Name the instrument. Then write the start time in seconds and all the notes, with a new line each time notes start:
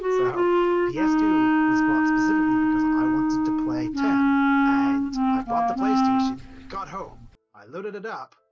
clarinet
0.00 F#4
0.33 F4
0.92 D#4
3.92 C#4
5.11 C4
5.45 A#3
5.75 C4